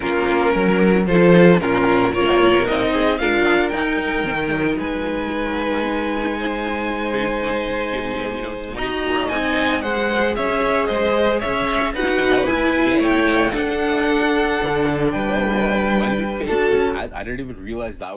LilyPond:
<<
  \new Staff \with { instrumentName = "violin" } { \time 4/4 \tempo 4 = 113 ais'2 c''4 ais'4 | cis''4 dis''4 f''4 g''4~ | g''4 gis''2.~ | gis''1~ |
gis''8 ais''4 gis''4 fis''4 e''8~ | e''8 dis''4 e''4 fis''4 gis''8~ | gis''8 g''4 fis''2~ fis''8~ | fis''8 g''2~ g''8 a''4 | }
  \new Staff \with { instrumentName = "violin" } { \time 4/4 f'4 ais'4 a'4 f'4 | ais'4. gis'8 ais'2~ | ais'4 b'2. | c''1~ |
c''8 dis''2 c''4 cis''8~ | cis''8 c''4 cis''4 b'4.~ | b'8 cis''4 a'2~ a'8~ | a'8 b'2~ b'8 a'4 | }
  \new Staff \with { instrumentName = "viola" } { \time 4/4 cis'2 f'4 cis'4 | f'4 dis'4 f'4 dis'4~ | dis'1~ | dis'1~ |
dis'8 fis'4 dis'4 gis'4.~ | gis'2~ gis'8 fis'4 e'8~ | e'4. d'2~ d'8~ | d'2. fis'4 | }
  \new Staff \with { instrumentName = "cello" } { \time 4/4 ais4 fis4 f4 ais,4 | ais4 c'4 d'4 dis'4 | dis4 gis2.~ | gis1~ |
gis8 dis'4 c'4 gis4 cis'8~ | cis'8 gis4 cis'4 dis'4 e'8~ | e'8 a4 d'2 d8~ | d8 g2~ g8 d'8 cis'8 | }
>>